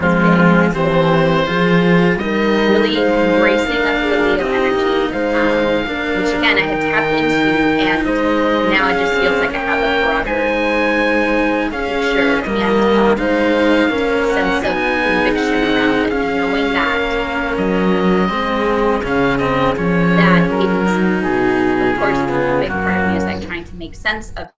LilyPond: <<
  \new Staff \with { instrumentName = "oboe" } { \time 4/4 \tempo 4 = 82 f'4 c''2 dis''4 | f''2 dis''4 f''4~ | f''4 g''2 dis''4 | f''4 g''4 gis''2 |
f''4 dis''4 f''4. fis''8 | gis''4 fis''4 f''2 | dis''2 f''8 dis''8 cis''4 | ais'4 gis'2 fis'4 | }
  \new Staff \with { instrumentName = "horn" } { \time 4/4 c'4 g'4 gis'4 ais'4 | c''4 ais'8 gis'8 g'4 c''4 | ais'2. c''4 | gis'4 ais'4 c''2 |
gis'4 ais'4 c''4 ais'4 | fis'8 gis'2~ gis'8 ais'4~ | ais'4 gis'2.~ | gis'8 fis'4. f'4 cis'4 | }
  \new Staff \with { instrumentName = "cello" } { \time 4/4 gis4 c'4 f'4 dis'4~ | dis'4 d'4 dis'2 | d'4 dis'2. | cis'2 dis'2 |
cis'4 ais4 dis'4 cis'4 | dis'2 cis'2~ | cis'4 c'4 cis'8 c'8 cis'4~ | cis'8 dis'4. cis'8 b8 ais4 | }
  \new Staff \with { instrumentName = "cello" } { \time 4/4 f4 e4 f4 g4 | gis4 ais4 c'8 ais8 gis4 | ais4 dis2 gis4 | cis'8 c'8 ais4 gis2 |
cis'4 g4 gis4 ais4 | b4 c'4 cis'4 ais4 | fis4 gis4 cis4 f4 | fis4 b,4 cis4 fis,4 | }
>>